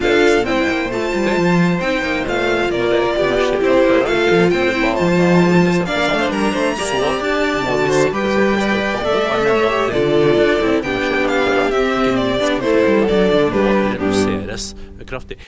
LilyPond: <<
  \new Staff \with { instrumentName = "violin" } { \time 4/4 \tempo 4 = 133 f''4 g''4 a''2 | g''4 f''4 d''2 | c''4 f''4 g''4 a''4~ | a''4 f''4 ais''2 |
a''2 g''2 | e''2 d''2 | g''4 f''4 e''4 d''4 | c''4 d''4 b'4 g'4 | }
  \new Staff \with { instrumentName = "violin" } { \time 4/4 a'4 c''2.~ | c''2 ais'4 g'4~ | g'4 a'4 c''2~ | c''4 d''8. c''16 ais'8 c''8 d''4~ |
d''4. c''8 b'4 d''4~ | d''4 cis''4 a'2 | g'1 | a'2 g'4 d'4 | }
  \new Staff \with { instrumentName = "viola" } { \time 4/4 f'4 e'4 f'2 | dis'4 f'2. | e'4 f'4. e'8 f'4~ | f'4 d'2 g'4~ |
g'4 fis'4 g'4 b'4 | a'4. g'8 f'4. e'8 | d'2 c'4. d'8 | e'4 d'2 b4 | }
  \new Staff \with { instrumentName = "cello" } { \time 4/4 d'4 c'8 ais8 a8 g8 f4 | c'8 ais8 a4 ais4 b4 | c'8 ais8 a8 f8 c'4 f4~ | f4 ais8 a8 g8 a8 ais8 c'8 |
d'4 d4 g2 | a2 d4 d'8 c'8 | b2 c'4. b8 | a8 g8 fis8 d8 g4 g,4 | }
>>